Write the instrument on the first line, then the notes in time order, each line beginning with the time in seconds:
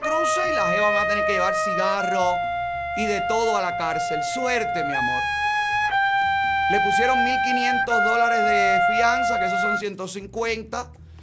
trumpet
0.01 D#5
1.97 F5
4.92 G#5
5.90 G5
7.89 F5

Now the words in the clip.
cruce y la jeva me va a tener que llevar cigarro y de todo a la cárcel. Suerte, mi amor. Le pusieron 1.500 dólares de fianza, que esos son 150.